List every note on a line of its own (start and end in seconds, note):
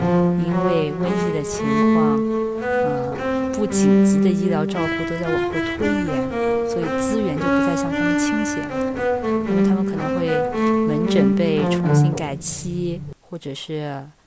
0.00 0.51 F3
0.51 1.04 F#3
1.06 1.58 G#3
1.58 2.61 A3
2.61 3.13 B3
3.18 3.69 C4
3.69 4.74 G3
4.74 5.24 E4
5.24 5.51 F4
5.52 5.78 E4
5.81 6.06 D4
6.06 6.30 C4
6.30 6.83 A#3
6.85 7.37 C4
7.39 7.90 C#4
7.90 8.69 D4
8.69 8.95 C4
8.97 9.22 B3
9.22 9.45 A3
9.45 9.98 G3
10.00 10.26 C4
10.26 10.52 B3
10.53 11.05 A3
11.05 11.58 G3
11.60 11.86 F3
11.86 12.13 D3